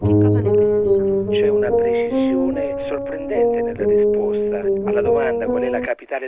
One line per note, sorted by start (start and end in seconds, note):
0.01 0.43 G#2
0.44 0.84 G#3
0.84 1.26 G3
1.26 1.68 G#3
1.69 2.10 A#3
2.10 2.52 C4
2.52 3.34 C#4
3.34 3.76 A#3
3.79 4.62 G#3
4.62 4.83 G3
4.83 5.03 G#3
5.04 5.45 A#3
5.45 5.86 B3